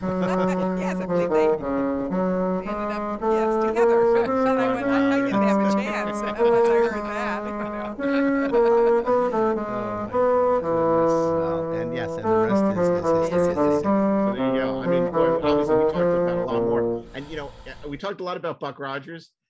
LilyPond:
\new Staff \with { instrumentName = "bassoon" } { \time 4/4 \tempo 4 = 113 fis2 f8 dis8 cis4 | fis4 gis4 a4 ais4 | c'4 cis'4 g4 gis4 | ais4 gis2 cis'4 |
ais4 b8 a8 gis4 b4 | e2. a8 g8 | f8 e8 f8 d8 g4 c4 | f8 e8 d8 dis8 f4 ais,4 | }